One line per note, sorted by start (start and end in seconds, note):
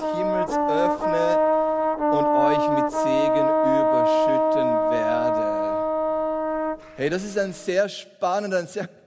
0.00 0.48 D#4
0.50 0.98 D4
1.01 1.98 D#4
1.98 2.92 D4
2.92 6.79 D#4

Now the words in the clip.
Himmels öffne und euch mit Segen überschütten werde. Hey, das ist ein sehr spannender, ein sehr